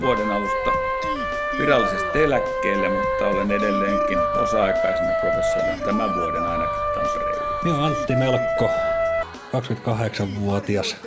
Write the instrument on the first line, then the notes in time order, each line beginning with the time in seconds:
flute
0.01 C5
1.15 D5
2.31 C5
3.47 D5
4.60 E5
5.79 D5
8.08 E5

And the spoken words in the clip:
vuoden alusta virallisesti eläkkeelle, mutta olen edelleenkin osa-aikaisena professorina tämän vuoden ainakin Tampereen. Minä olen Antti Melkko, 28-vuotias